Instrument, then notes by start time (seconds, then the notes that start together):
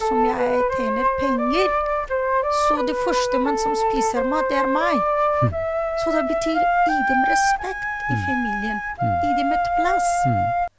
flute
0.00 A4
0.36 B4
0.69 C5
1.37 D5
2.09 C5
2.42 D5
2.76 B4
3.44 A4
4.15 C5
4.79 D5
5.51 E5
6.54 F5
6.88 G5
7.58 G#5
8.97 F5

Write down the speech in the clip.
som jeg tjener penger, så det første man som spiser mat, det er meg. Mm. Så det betyr gi dem respekt i Mm. familien. Gi dem et plass.